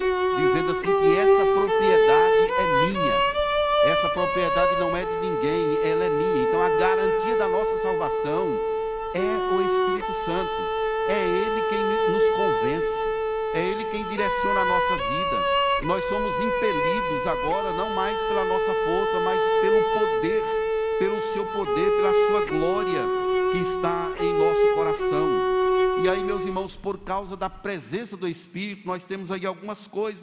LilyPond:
\new Staff \with { instrumentName = "violin" } { \time 4/4 \tempo 4 = 72 fis'4 g'4 a'4 b'8 cis''8 | d''4 cis''4 a'2~ | a'2. fis'4 | a'1~ |
a'4 b'4 cis''4 b'4~ | b'4 a'2.~ | a'2 gis'4 fis'4~ | fis'4 gis'4 fis'2 | }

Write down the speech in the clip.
dizendo assim que essa propriedade é minha, essa propriedade não é de ninguém, ela é minha. Então a garantia da nossa salvação é o Espírito Santo, é Ele quem nos convence, é Ele quem direciona a nossa vida. Nós somos impelidos agora não mais pela nossa força, mas pelo poder pelo seu poder, pela sua glória que está em nosso coração. E aí, meus irmãos, por causa da presença do Espírito, nós temos aí algumas coisas